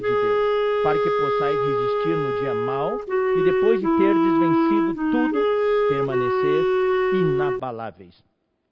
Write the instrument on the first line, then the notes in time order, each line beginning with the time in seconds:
clarinet
0.00 G#4
3.07 F#4
3.80 E4
4.94 D#4
5.32 G#4
6.08 F#4